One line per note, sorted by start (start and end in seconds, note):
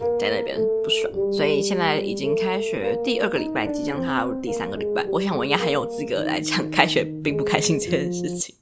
0.00 0.54 A#3
0.54 1.10 A3
1.14 2.23 G3
2.23 2.79 A3
2.81 3.36 A#3
3.36 3.64 D#4
3.64 3.93 D4
3.94 4.47 C4
4.47 4.75 A#3
4.75 5.03 G#3
5.05 5.31 G3
5.31 5.59 G#3
5.59 6.14 A#3
6.14 7.26 D#3
7.28 7.84 G#3
7.86 8.41 F3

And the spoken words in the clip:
在那边不爽，所以现在已经开学第二个礼拜，即将踏入第三个礼拜。我想我应该很有资格来讲开学并不开心这件事情。